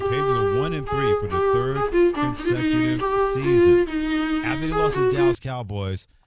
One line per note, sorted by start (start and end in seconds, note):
0.00 0.85 G4
0.86 1.29 G#4
1.30 1.73 G4
1.75 1.92 G#4
1.92 2.14 F4
2.14 2.36 D4
2.38 2.45 D#4
2.45 2.56 F4
2.56 2.98 D#4
2.99 3.42 G4
3.44 3.86 F4
3.86 4.71 D#4
4.71 4.92 G#4
4.93 5.15 F#4
5.16 5.35 F4